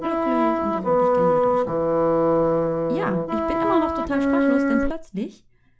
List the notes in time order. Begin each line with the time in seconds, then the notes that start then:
0.00 E4
0.84 B3
1.65 E3
3.27 E4
4.08 C#4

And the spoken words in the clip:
glücklich und das wollte ich gerne erreichen. Ja, ich bin immer noch total sprachlos, denn plötzlich